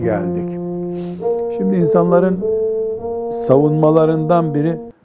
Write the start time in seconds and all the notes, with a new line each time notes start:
0.00 F3
1.20 A#3
1.78 A3
2.07 G3
2.40 A3
2.98 A#3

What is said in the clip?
geldik. Şimdi insanların savunmalarından biri,